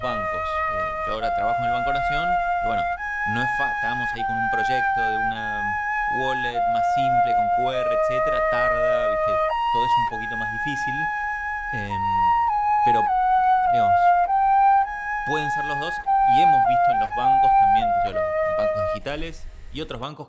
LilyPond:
\new Staff \with { instrumentName = "flute" } { \time 4/4 \tempo 4 = 101 dis''2 f''2~ | f''4 gis''2 g''4~ | g''4 gis''2 f''4~ | f''4 dis''2. |
ais''4 gis''2. | ais''4 gis''4 fis''4 f''4 | g''4 gis''2 g''4 | f''8 g''16 gis''16 g''4 f''8 dis''4. | }